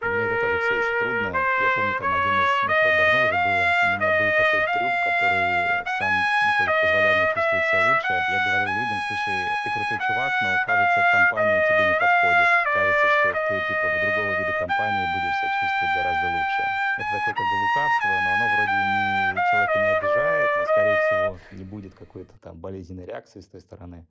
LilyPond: \new Staff \with { instrumentName = "trumpet" } { \time 4/4 \tempo 4 = 90 ais'2 c''4 cis''4 | dis''4 f''4 dis''4 f''4~ | f''8. fis''16 gis''4 dis''4 e''4 | fis''4 gis''2 fis''4 |
f''4 dis''4 f''4 d''4 | dis''2 g''2~ | g''4. gis''8 ais''4 gis''4 | g''4 f''8 dis''8 d''4 dis''4 | }